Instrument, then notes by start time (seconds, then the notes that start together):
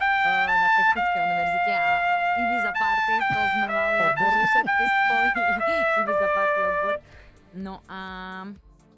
trumpet
0.00 G5
0.47 A5
0.95 F5
2.74 A5
3.20 G5
3.68 E5
4.16 A5
4.66 G5
5.34 F5
5.59 E5
6.06 D5